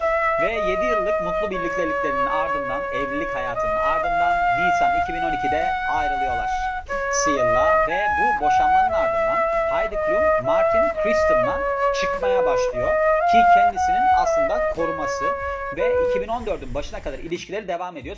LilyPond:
\new Staff \with { instrumentName = "flute" } { \time 4/4 \tempo 4 = 118 e''4 dis''2 cis''4~ | cis''2. dis''4 | f''2 fis''2~ | fis''4. cis''4 dis''4 gis''8~ |
gis''8 fis''4 e''2 dis''8~ | dis''8 e''4 dis''4 cis''4. | b'4 dis''4 f''4 fis''4 | e''8 dis''8 cis''2 b'4 | }